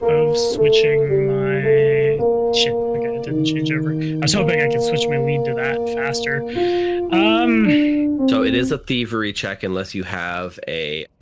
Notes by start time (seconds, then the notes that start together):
0.00 A#3
0.56 A3
1.08 G3
1.63 A3
2.18 A#3
3.26 D#3
4.36 A#3
6.55 F4
7.09 E4
7.64 D4
8.18 C4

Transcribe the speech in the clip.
of switching my shit. Okay, it didn't change over. I was hoping I could switch my lead to that faster. Um, So it is a thievery check unless you have a